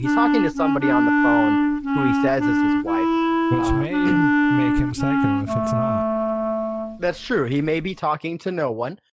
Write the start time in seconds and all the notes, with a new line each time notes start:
0.00 D4
0.53 C#4
0.78 D4
1.81 C#4
2.37 D4
2.84 E4
3.89 D4
4.95 C#4
5.45 A3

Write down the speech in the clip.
He's talking to somebody on the phone who he says is his wife. Which Uh, may make him psycho if it's not. That's true. He may be talking to no one.